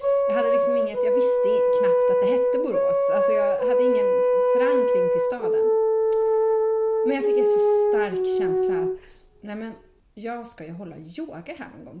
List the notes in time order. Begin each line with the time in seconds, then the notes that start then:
0.00 C#5
0.93 B4
2.70 C#5
3.59 B4
5.39 A4
7.18 G#4
8.08 F#4